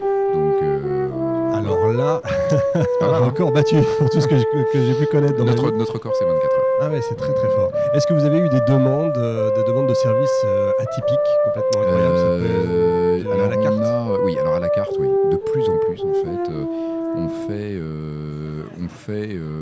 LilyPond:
\new Staff \with { instrumentName = "horn" } { \time 4/4 \tempo 4 = 109 g'4. fis'8 e'4 a'8 b'8 | cis''4 b'4 a'2~ | a'2. c''4~ | c''8 ais'8 c''4 d''2~ |
d''4 c''2~ c''8. e''16 | d''4 c''4. ais'8 a'4 | b'8 c''8 d''8 b'8 c''8 d''8 g'4 | a'4 g'8 f'8 e'2 | }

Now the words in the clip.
Donc, euh, Alors là, un hein. record battu pour tout ce que, j'ai pu connaître dans ma notre, vie. notre corps, c'est 24 heures. Ah ouais, c'est très très fort. Est-ce que vous avez eu des demandes, euh, des demandes de services euh, atypiques, complètement incroyables ça peut être, alors à la carte on a, oui, alors à la carte, oui, de plus en plus en fait. on fait, on fait